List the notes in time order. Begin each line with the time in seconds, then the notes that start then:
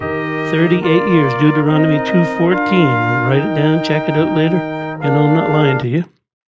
0.00 D#3 G4 A#4 D#5
0.82 A#3 F4 D5
1.66 C4 D#4 D#5
2.49 D4 F4 F5
3.30 D#4 G5
4.19 D#3
5.00 A#3 D4 F5
5.41 G#4